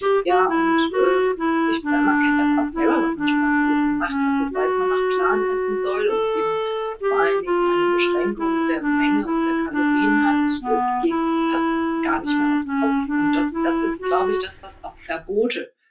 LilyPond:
\new Staff \with { instrumentName = "clarinet" } { \time 4/4 \tempo 4 = 133 g'8 fis'8 e'4 fis'4 e'4 | d'2 e'4 d'4~ | d'4 cis'4 fis'2~ | fis'4. a'2 g'8~ |
g'8 f'2 e'4 d'8~ | d'8 e'4 d'2 b8~ | b8 e'2~ e'8 d'4 | cis'4 d'4 e'4 fis'4 | }